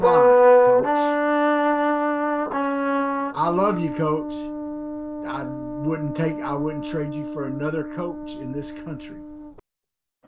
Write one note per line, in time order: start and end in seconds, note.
0.01 0.83 B3
0.83 2.50 D4
2.52 3.33 C#4
3.33 9.58 D4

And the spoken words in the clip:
lying, coach. I love you, coach. I wouldn't take I wouldn't trade you for another coach in this country.